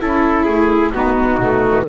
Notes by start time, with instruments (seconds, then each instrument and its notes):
0.00 double bass C#4, viola E4, saxophone E4, trumpet A4
0.44 double bass A3, trumpet G#4
0.92 double bass B3, viola B3, saxophone D#4, trumpet F#4
1.38 double bass B2, viola A3